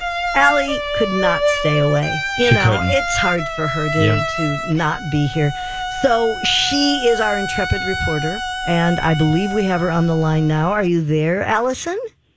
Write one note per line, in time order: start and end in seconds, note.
0.00 0.67 F5
0.67 2.01 D5
2.01 2.70 G5
2.72 3.37 F5
3.37 4.74 E5
4.76 10.88 F#5